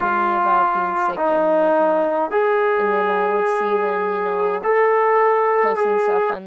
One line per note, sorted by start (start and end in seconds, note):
0.00 1.15 F4
1.16 2.31 D#4
2.31 4.62 G#4
4.63 5.75 A4
5.75 6.33 G#4